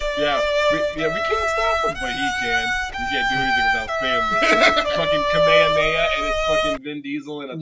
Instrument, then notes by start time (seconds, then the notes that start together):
violin
0.00 D5
0.98 E5
1.94 F#5
2.93 G5
3.87 E5
4.84 D5
5.80 D#5